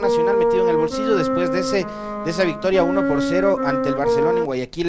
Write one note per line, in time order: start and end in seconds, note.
0.00 0.89 A#3
0.89 1.79 C4
1.79 2.68 G#3
2.72 3.55 C#4
3.55 4.00 C4
4.02 4.45 A#3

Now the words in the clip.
nacional metido en el bolsillo después de ese de esa victoria 1 por 0 ante el Barcelona en Guayaquil